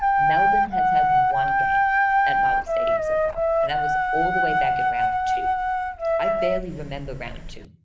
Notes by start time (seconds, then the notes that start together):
0.00 G5
0.70 F#5
1.32 G5
2.66 E5
2.98 D#5
3.34 E5
3.67 F#5
5.97 E5